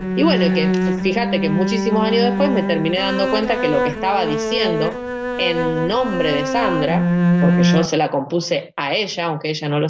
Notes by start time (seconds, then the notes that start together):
0.00 F#3
1.00 G3
2.96 C4
3.43 B3
3.94 A3
4.92 B3
5.92 C4
6.88 F3